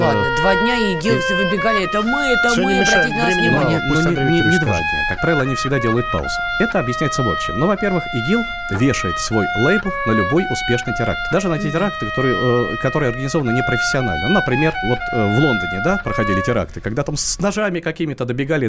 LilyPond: \new Staff \with { instrumentName = "oboe" } { \time 4/4 \tempo 4 = 116 ais'2 c''4 cis''8 dis''8 | f''4 g''4 gis''4 f''4 | fis''4 gis''4 f''8 dis''8 cis''8 dis''8 | f''4 dis''2 f''4~ |
f''4 dis''4 f''4 cis''4 | fis''4 f''4 dis''2~ | dis''2 f''4 fis''4 | gis''8 fis''8 f''2 cis''4 | }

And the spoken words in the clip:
Ну, ладно, два дня и гилсы и... выбегали. Это мы, это Все мы, обратите на нас внимание. Ну, не, не, не два дня. Как правило, они всегда делают паузу. Это объясняется вот чем. Ну, во-первых, ИГИЛ вешает свой лейбл на любой успешный теракт. Даже на те теракты, которые, э, которые организованы непрофессионально. Ну, например, вот э, в Лондоне, да, проходили теракты, когда там с ножами какими-то добегали